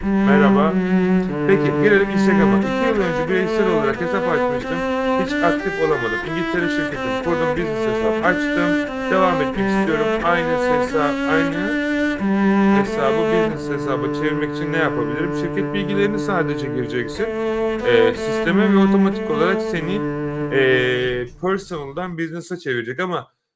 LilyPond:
\new Staff \with { instrumentName = "cello" } { \time 4/4 \tempo 4 = 91 g4 fis4 d4 g4 | c'8 b8 a4 b4 c'4 | d'8 g'8 f'8 e'8 d'8 c'8 b8 a8~ | a8 d'4 c'4 g8 a8 b8~ |
b8 cis'4 d'4 g4 a8~ | a8 d2.~ d8~ | d2 a4 b8 a8 | g4 a4 d2 | }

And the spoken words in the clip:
Merhaba. Peki gelelim Instagram'a. İki yıl önce bireysel olarak hesap açmıştım. Hiç aktif olamadım. İngiltere şirketim kurdum, business hesap açtım. Devam etmek istiyorum. Aynı hesap, aynı hesabı business hesaba çevirmek için ne yapabilirim? Şirket bilgilerini sadece gireceksin e, sisteme ve otomatik olarak seni e, personal'dan business'a çevirecek ama